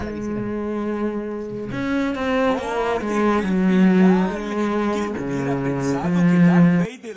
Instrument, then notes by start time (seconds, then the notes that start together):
cello
0.00 G#3
1.72 C#4
2.15 C4
2.58 A#3
3.00 G#3
3.43 F#3
4.28 G#3
5.17 C#3
6.02 F3